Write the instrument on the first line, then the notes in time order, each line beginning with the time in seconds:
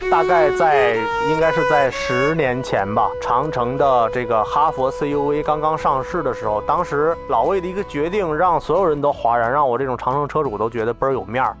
violin
0.01 F#4
0.70 G#4
0.94 A#4
1.41 B4
1.91 C#5
2.35 B4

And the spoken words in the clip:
大概在应该是在十年前吧。长城的这个哈佛 CUV 刚刚上市的时候，当时老魏的一个决定让所有人都哗然，让我这种长城车主都觉得倍儿有面儿。